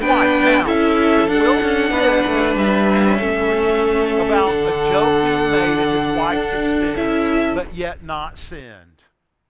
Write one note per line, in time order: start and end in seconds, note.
0.00 0.65 B3
0.00 0.64 D4
0.00 0.63 B4
0.00 0.64 G5
0.65 1.28 C#4
0.65 1.29 E4
0.65 1.91 A4
0.65 1.29 E5
1.28 1.59 D4
1.28 3.18 D4
1.28 2.55 F#5
1.61 1.90 C#4
1.90 2.22 B3
1.90 3.17 B4
2.26 2.55 A3
2.55 3.18 G3
2.55 4.45 E5
3.18 4.46 A3
3.18 4.44 C#4
3.18 7.61 A4
4.45 6.31 D3
4.45 6.95 D4
4.45 6.96 F#5
6.31 6.95 D4
6.95 7.60 C#4
6.95 7.59 E4
6.95 7.59 E5